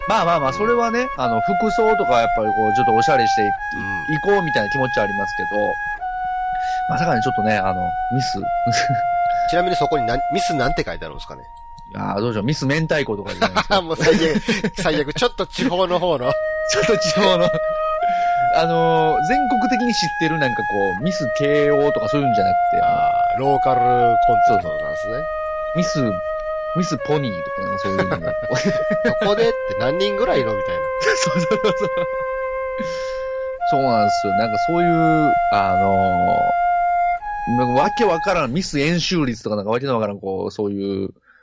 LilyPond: \new Staff \with { instrumentName = "flute" } { \time 4/4 \tempo 4 = 50 cis''4 f''4 g''4 gis''4~ | gis''4 fis''2 f''4~ | f''4 ais''2.~ | ais''4. dis''4. f''8 fis''8~ |
fis''8 gis''4 dis''4 f''4 fis''8 | f''8 dis''2 cis''4 dis''8~ | dis''8 c''2.~ c''8 | f''2. gis''4 | }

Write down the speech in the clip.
まあまあまあ、うんそれはね、あの、服装とかやっぱりこう、ちょっとおしゃれしてい,、うんこうみたいな気持ちはありますけど、まさかね、ちょっとね、あの、ミス。ちなみにそこに何ミスなんて書いてあるんですかね？いやーどうしよう、ミス明太子とかじゃないです あ、か。もう最悪、最悪。ちょっと地方の方の。ちょっと地方の、あのー全国的に知ってるなんかこう、ミス慶応とかそういうんじゃなくて、あのああ、ローカルコンテストなんですね。ミス、ミスポニーとかなんかそういうのが。そこでって何人ぐらいのみたいな。そうそうそうそう。そうなんですよ。なんかそういう、あのーわけわからん、ミス演習率とかなんかわけのわからん、こう、そういう